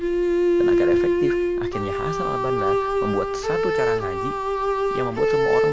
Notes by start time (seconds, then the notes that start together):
0.00 F4
1.71 G4
3.43 A4
3.99 G4
5.16 A4